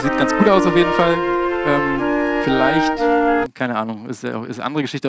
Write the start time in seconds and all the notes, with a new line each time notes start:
0.00 C4 D#4 G4 D#5
0.27 A4
0.50 D4 F4 A#4 D5
0.75 D#4
1.01 F4 C5
1.50 A4
1.96 D4 A#4 G#5
2.46 D#4 G5
2.96 A#3 D4 F5
3.26 G#4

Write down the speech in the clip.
Sieht ganz gut aus auf jeden Fall. Ähm, vielleicht, keine Ahnung, ist, ist eine andere Geschichte.